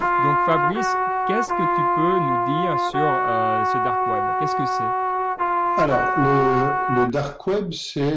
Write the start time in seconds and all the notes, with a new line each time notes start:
0.00 F4
0.75 F#4
1.48 F4
2.93 F#4
5.38 F4
5.90 F#4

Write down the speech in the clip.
Donc Fabrice, qu'est-ce que tu peux nous dire sur ce dark web? Qu'est-ce que c'est? Alors, le, le dark web, c'est.